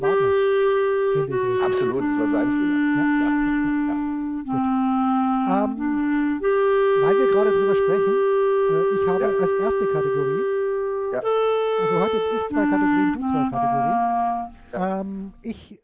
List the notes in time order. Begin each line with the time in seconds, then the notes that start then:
0.00 G4
1.28 F#4
1.97 D4
4.44 C4
5.75 D4
6.40 G4
11.21 A4
12.50 D4
13.17 C4
13.50 A#3